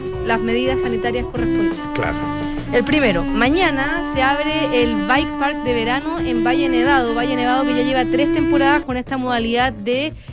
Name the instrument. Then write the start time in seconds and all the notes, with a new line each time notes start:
viola
0.00 F#4
1.36 E4
1.75 D4
2.66 C#4
3.52 D4
6.16 E4
7.06 D4
7.94 E4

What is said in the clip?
las medidas sanitarias correspondientes. Claro. El primero, mañana se abre el Bike Park de verano en Valle Nevado. Valle Nevado que ya lleva tres temporadas con esta modalidad de